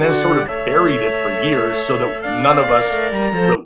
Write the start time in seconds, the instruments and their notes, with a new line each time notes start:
0.00 cello D3, viola F#4, clarinet D5, trumpet F#5
0.27 viola G4
0.47 cello A3, viola A4, clarinet C#5, trumpet E5
2.22 cello D4, clarinet D5, trumpet F5
2.46 cello C4
2.70 cello A#3, viola A#4
2.90 cello A3
3.12 cello G3, trumpet A#5
3.32 cello F3, viola A4, clarinet C5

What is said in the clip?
then sort of buried it for years so that none of us re-